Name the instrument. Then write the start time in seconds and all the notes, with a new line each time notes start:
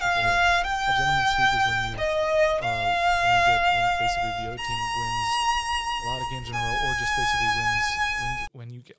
violin
0.00 F5
0.63 G5
1.97 D#5
2.61 F5
4.57 A#5
6.52 G#5